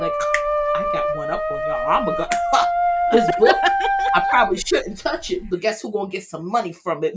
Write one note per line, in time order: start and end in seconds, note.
0.00 1.12 D5
1.12 2.25 D#5
2.27 3.40 F5
3.40 4.53 G5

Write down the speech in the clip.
like, I got one up on y'all. I'm gonna this book. I probably shouldn't touch it, but guess who gonna get some money from it?